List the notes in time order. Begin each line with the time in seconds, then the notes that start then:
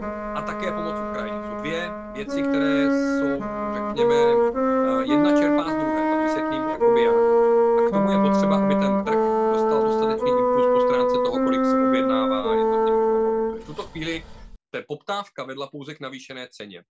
0.00 G#3
2.25 C#4
3.39 G#3
3.95 A#3
4.53 C4
5.06 D4
5.65 D#4
6.79 A#3
7.90 G3
9.04 A3
10.18 B3
11.31 C4
12.43 A3